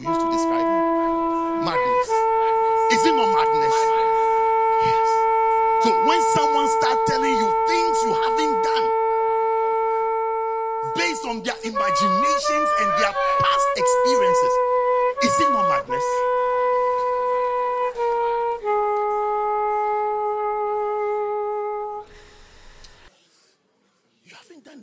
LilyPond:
\new Staff \with { instrumentName = "saxophone" } { \time 4/4 \tempo 4 = 87 e'2~ e'8 b'8 a'4~ | a'1~ | a'1~ | a'1~ |
a'4 cis''4 d''4 cis''4 | b'2 cis''4 b'4~ | b'2 ais'4 gis'4~ | gis'1 | }